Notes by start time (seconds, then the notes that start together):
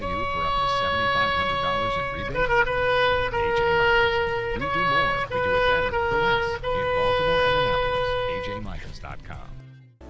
0.00 C#5
2.33 B4
2.48 A#4
2.65 B4
3.31 A#4
4.60 C#5
5.30 B4
5.91 A#4
6.62 B4